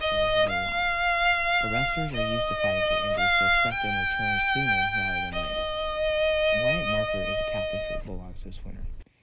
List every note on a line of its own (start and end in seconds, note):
0.00 0.48 D#5
0.48 2.09 F5
2.13 3.17 D#5
3.17 3.70 F5
3.71 5.31 G5
5.32 8.00 D#5